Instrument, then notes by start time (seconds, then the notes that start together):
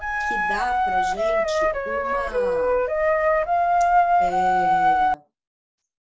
flute
0.00 G#5
0.57 F#5
1.16 E5
1.44 D#5
1.73 C#5
2.31 B4
2.87 D#5
3.45 F5
4.30 F#5